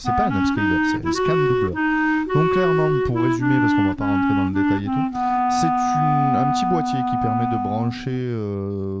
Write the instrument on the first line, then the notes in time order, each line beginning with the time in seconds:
clarinet
0.04 B3
0.28 C#4
0.55 D#4
1.02 E4
1.13 F#4
1.72 D#4
2.25 F#4
3.11 E4
3.38 D4
3.95 C#4
4.51 D4
4.83 C4
5.10 B3